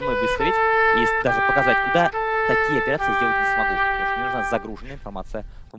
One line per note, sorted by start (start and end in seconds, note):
0.00 0.38 B4
0.38 1.24 A4
1.26 2.12 G4
2.12 2.98 A4
2.98 4.69 G4